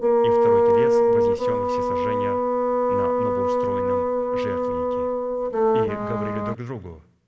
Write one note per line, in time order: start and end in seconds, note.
0.00 1.37 A#3
1.37 5.51 B3
5.51 5.86 A3
5.86 6.55 G#3